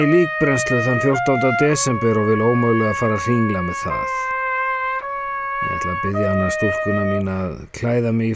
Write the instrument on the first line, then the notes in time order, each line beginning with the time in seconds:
trumpet
0.00 D#5
1.13 F5
1.69 C#5
3.89 C5
5.01 C#5
6.13 D#5